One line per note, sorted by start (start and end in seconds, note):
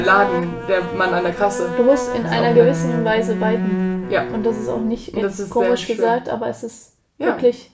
0.00 0.43 B3
0.43 1.33 A#3
1.33 2.21 B3
2.21 3.10 E3
3.15 4.03 F#3
4.03 4.92 B2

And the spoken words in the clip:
Laden, der Mann an der Kasse. Du musst in einer gewissen Weise viben. Ja. Und das ist auch nicht ist komisch gesagt, aber es ist Ja, wirklich.